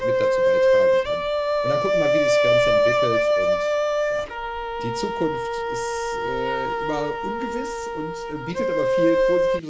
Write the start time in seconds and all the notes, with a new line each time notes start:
0.00 C5
1.05 D5
4.29 A#4
8.54 C5